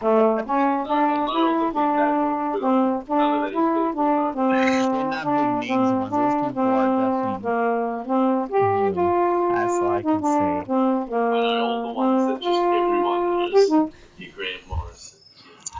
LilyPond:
\new Staff \with { instrumentName = "saxophone" } { \time 4/4 \tempo 4 = 138 a4 cis'4 d'4 e'4 | d'2 c'4 d'4 | e'4 d'4 c'2 | d'4 c'4 d'4 c'4~ |
c'4 ais4. c'4 g'8~ | g'8 f'2~ f'8 dis'8 d'8~ | d'8 c'4 ais2 c'8~ | c'8 f'2~ f'8 g'8 dis'8 | }